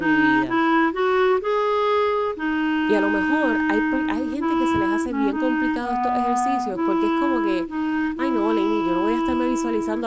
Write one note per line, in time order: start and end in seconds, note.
0.00 0.46 D#4
0.46 0.92 E4
0.92 1.40 F#4
1.40 2.35 G#4
2.36 4.37 D#4
4.38 5.09 E4
5.09 5.31 C#4
5.31 5.78 D#4
5.80 6.73 B3
6.73 7.67 E4
7.67 8.14 D#4
8.15 10.04 E4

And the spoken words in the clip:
mi vida. Y a lo mejor hay, hay gente que se les hace bien complicado estos ejercicios porque es como que, ay no, Lainey, yo no voy a estarme visualizando,